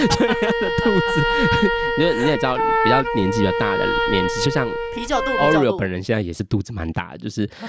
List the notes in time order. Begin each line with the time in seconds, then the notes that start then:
0.00 A#4
2.55 A4
3.03 A#4
5.12 C5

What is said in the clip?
所以他的肚子，你就你也知道，比较年纪比较大的年纪，就像啤酒肚。Oreo 本人现在也是肚子蛮大的，就是